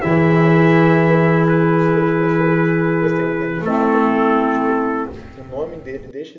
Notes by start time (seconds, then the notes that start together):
0.00 E3 E4 G#4 E5
1.48 B4
3.61 A3 C4 E4 A4